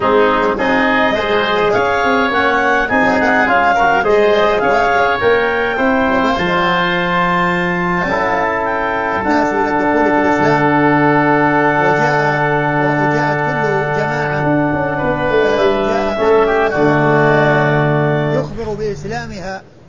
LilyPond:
<<
  \new Staff \with { instrumentName = "clarinet" } { \time 4/4 \tempo 4 = 104 gis'4 dis''2 f''4 | fis''4 gis''8 fis''8 f''4 dis''4 | f''4 g''2 a''4~ | a''2. g''4 |
fis''1~ | fis''1~ | fis''2. e''4~ | e''4 d''2. | }
  \new Staff \with { instrumentName = "oboe" } { \time 4/4 dis'4 gis'4 c''4 cis''4~ | cis''4 gis'4. ais'8 c''4 | cis''2 c''2~ | c''2 a'2~ |
a'1~ | a'1~ | a'2 b'2 | a'8 g'8 fis'2. | }
  \new Staff \with { instrumentName = "trombone" } { \time 4/4 c'4 dis'4 gis'2 | cis'4 dis'4 f'8 fis'8 gis'4~ | gis'4 ais'4 e'4 f'4~ | f'2 e'2 |
d'1~ | d'1~ | d'1 | cis'4 a2. | }
  \new Staff \with { instrumentName = "tuba" } { \time 4/4 gis4 c'4 gis4 cis'8 c'8 | ais4 c'4 cis'4 gis4 | cis'4 ais4 c'4 f4~ | f2 cis'2 |
d'2 d2~ | d1~ | d4 d'8 cis'8 b8 a8 g4 | a4 d2. | }
>>